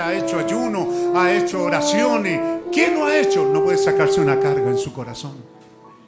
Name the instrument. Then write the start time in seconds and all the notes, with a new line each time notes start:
horn
0.00 E4
0.76 F4
1.51 D4
2.23 E4
2.65 F4
3.00 G4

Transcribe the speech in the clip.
Ha hecho ayuno, ha hecho oraciones. ¿Qué no ha hecho? No puede sacarse una carga en su corazón.